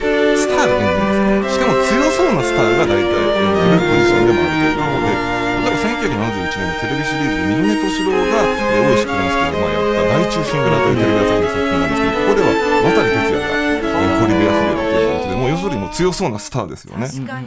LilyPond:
<<
  \new Staff \with { instrumentName = "violin" } { \time 4/4 \tempo 4 = 126 d''2. e''4~ | e''4 f''4 d''4. dis''8 | f''4 g''4 f''2~ | f''4 g''2. |
ais''4 gis''2 f''4 | dis''2 cis''4 dis''4 | e''2 a''4 g''4 | fis''4 e''4 d''4 cis''4 | }
  \new Staff \with { instrumentName = "violin" } { \time 4/4 a'4 b'2 c''4~ | c''2 ais'2~ | ais'1~ | ais'1~ |
ais'4 gis'4 c''4 cis''4 | c''2 ais'4 gis'4~ | gis'4 a'2.~ | a'2 b'4 a'4 | }
  \new Staff \with { instrumentName = "viola" } { \time 4/4 fis'2 g'2~ | g'4 f'2 g'4 | f'4. dis'8 d'2~ | d'4 dis'2.~ |
dis'2 gis'2~ | gis'2~ gis'8 fis'8 e'8 dis'8 | cis'4. d'8 e'8 d'8 e'8 cis'8 | d'4 e'2. | }
  \new Staff \with { instrumentName = "cello" } { \time 4/4 d'4 b4 g4 c'4~ | c'8 ais8 a4 ais8 gis8 g8 f8 | dis8 d8 dis4 ais,2 | ais4 dis'2.~ |
dis'4 c'4 gis4 cis'4 | gis2 ais4 c'4 | cis'4 a8 b8 cis'8 b8 cis'8 a8 | d'4 cis'4 gis4 a4 | }
>>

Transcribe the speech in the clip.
スターが演じるんですよ。しかも強そうなスターが大体演じるポジションでもあるということで、例え ば1971年のテレビシリーズで三船敏郎が、えー大石蔵之介をまあやった「大忠臣蔵」というテレビ朝日の作品があるんですけど、ここでは渡哲也が、えー堀部安兵衛をやっているということでもう要するにもう強そうなスターですよね。